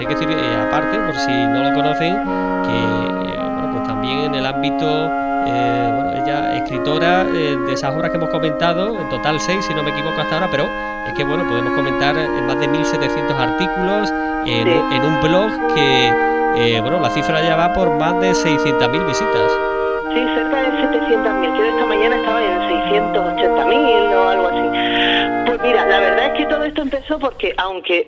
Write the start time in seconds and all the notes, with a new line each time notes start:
0.00 C4 D#4 G#4 D#5
1.11 C#4 F5
2.24 F#3 A#4 D#5
3.35 G#3 C4 G#4
4.47 C#3 C#4 F5
6.13 D#4
6.67 C#4 F4 D#5
7.27 C#5
7.79 C4 D#4 D#5
8.92 G#3 C5 G#5
11.12 C#4 F4 C#5
12.24 D4 A#4
13.35 D#4 G5
14.47 C4 C5 G#5
15.57 A#3 G4 G5
16.69 G#3 C5 F5
17.78 A#3 D4 A#4
18.33 D#5
18.90 D#3 G4
20.02 D#4 G5
20.60 D4
21.12 C4 C5
21.70 A#3
22.22 G#3 F5
22.83 F3
23.35 A#3 A#4
24.48 A#2 D4
25.04 G#4
25.57 D#3 A#3 G4 D#5